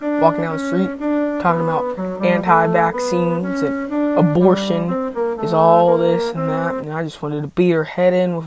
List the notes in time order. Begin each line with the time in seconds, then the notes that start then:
0.00 D4
0.48 C#4
0.99 D4
1.46 B3
1.96 F#3
2.18 G3
2.44 A3
2.91 B3
3.42 C#4
3.89 D4
4.39 G3
4.86 C4
5.14 A#3
5.36 A3
5.85 A#3
6.34 C4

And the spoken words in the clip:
walking down the street talking about anti vaccines and abortion is all this and that, and I just wanted to beat her head in with